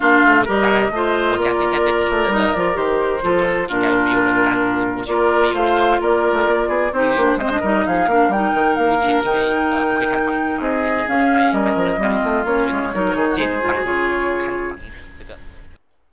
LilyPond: <<
  \new Staff \with { instrumentName = "flute" } { \time 4/4 \tempo 4 = 130 f''4 dis''2 d''4~ | d''4 dis''8 d''8 c''2 | ais'2. d''4 | f''4 d''2 c''4 |
dis''4 f''4 g''4 f''4 | g''2. dis''4 | f''4 dis''2 cis''4~ | cis''4 c''4 cis''2 | }
  \new Staff \with { instrumentName = "oboe" } { \time 4/4 f'4 ais'4 c''4 ais'4~ | ais'2. a'4 | f'2. ais'4 | c''4 ais'4. gis'8 g'4 |
c''8 ais'8 gis'8 ais'2~ ais'8~ | ais'2. gis'4~ | gis'4 ais'4 f'2 | ais'8 gis'16 fis'16 gis'2. | }
  \new Staff \with { instrumentName = "clarinet" } { \time 4/4 d'4 g'4 f'2~ | f'4 dis'8 f'8 g'4 f'4 | d'2. f'4~ | f'2. dis'8 d'8 |
c'16 d'16 dis'4 d'8 dis'4. d'8 | dis'1 | cis'2 c'4 cis'4 | dis'4. f'16 fis'16 f'2 | }
  \new Staff \with { instrumentName = "bassoon" } { \time 4/4 ais8 a8 g4 a4 ais4~ | ais8 a8 g8 f8 dis4 f4 | ais,2. ais4 | a4 ais8. a16 ais8 b8 c'8 ais8 |
gis8 g8 f8 ais8 g8 dis8 ais4 | dis2. c'4 | cis'4 g8 f8 g8 a8 ais8 gis8 | fis8 dis8 gis8 gis,8 cis2 | }
>>